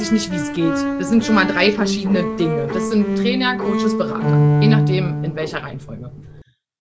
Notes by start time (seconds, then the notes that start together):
0.00 E4
0.30 D4
0.59 C#4
1.21 D4
1.76 G3
2.13 A3
2.39 A#3
2.71 A3
3.00 G3
3.63 A3
4.22 D3